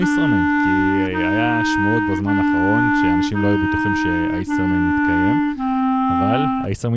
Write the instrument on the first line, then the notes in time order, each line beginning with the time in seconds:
clarinet
0.00 D4
1.11 D#4
2.23 D4
3.31 D#4
4.46 D4
5.56 C4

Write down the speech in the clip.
ישראמן, כי uh, היה שמועות בזמן האחרון שאנשים לא היו בטוחים שהישראמן יתקיים, אבל הישראמן